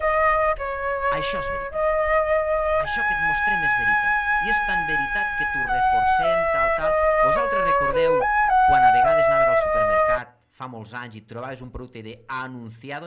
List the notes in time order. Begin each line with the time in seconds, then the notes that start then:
0.00 D#5
0.57 C#5
1.71 D#5
2.84 G#5
5.67 F#5
6.23 E5
6.80 D#5
7.35 C#5
7.92 B4
8.20 G#5
8.49 F#5
9.04 E5
9.60 D#5